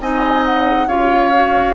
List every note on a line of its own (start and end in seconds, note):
0.00 0.87 C4
0.00 0.88 D#4
0.00 0.87 D#5
0.00 0.44 G#5
0.45 0.88 F#5
0.87 1.73 C#4
0.87 1.31 F4
0.87 1.73 C#5
0.87 1.73 F5
1.34 1.73 F#4